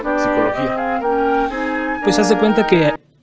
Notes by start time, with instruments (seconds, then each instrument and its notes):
0.00 bassoon B3, clarinet D4, oboe G4, flute D5
0.53 bassoon C4, clarinet C4, flute D#5
0.76 oboe G#4, flute F5
0.99 bassoon A#3, clarinet C#4, oboe A#4, flute G5
1.49 bassoon C4, clarinet D#4, oboe G#4, flute G#5
2.01 clarinet A#3, bassoon D4, oboe A#4
2.48 bassoon D#4, clarinet D#4, flute G5
2.71 flute G#5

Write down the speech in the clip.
psicología? Pues haz de cuenta que